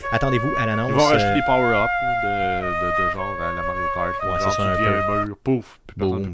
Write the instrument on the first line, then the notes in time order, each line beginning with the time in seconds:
flute
0.01 C#5
1.04 F5
2.61 D#5
3.17 C#5
4.19 D#5